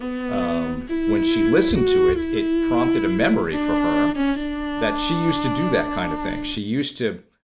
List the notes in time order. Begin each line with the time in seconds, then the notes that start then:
0.00 B3
0.89 E4
1.74 F#4
2.15 E4
3.52 D4
4.15 C#4
4.36 D4